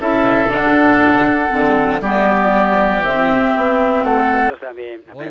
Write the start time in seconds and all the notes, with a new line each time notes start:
0.00 C#4 E4 A4 E5
0.47 D4
0.54 F#5
1.49 D3 C4
2.01 G3 B3 G4 D5
3.01 C4 E5
3.56 B3
4.04 A3 A4 F#5